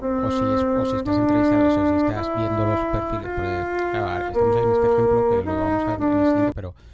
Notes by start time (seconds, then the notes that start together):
0.00 C4
1.04 D4
2.14 E4
3.23 F4
4.33 A#3
5.44 D#4
5.99 D4